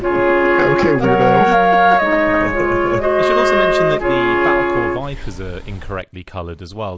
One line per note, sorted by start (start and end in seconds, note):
0.00 1.01 C#3
0.00 0.98 F4
0.00 1.02 G#4
0.00 1.01 C#5
0.98 2.00 F#3
0.98 1.98 A#4
0.98 3.01 C#5
1.04 1.52 F#5
1.52 1.98 F5
1.98 4.00 G#3
1.98 2.51 D#4
1.98 2.48 D#5
2.52 2.99 F4
2.52 3.00 C#5
2.99 3.99 F#4
2.99 3.99 C5
2.99 4.00 D#5
3.99 5.00 C#3
3.99 5.00 F4
3.99 4.99 G#4
3.99 5.02 C#5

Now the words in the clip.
do. okay, weirdo. I should also mention that the Battle Corps Vipers are incorrectly coloured as well.